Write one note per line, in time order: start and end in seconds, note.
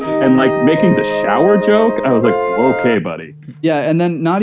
0.00 0.77 D#3
0.00 2.23 D#4
0.00 0.74 G4
0.00 2.22 D#5
0.74 2.21 G#3
0.74 2.96 C5
2.21 2.95 A3
2.21 2.60 F4
2.21 2.96 F5
2.60 2.96 D#4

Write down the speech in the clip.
And like making the shower joke, I was like, "Okay, buddy." Yeah, and then not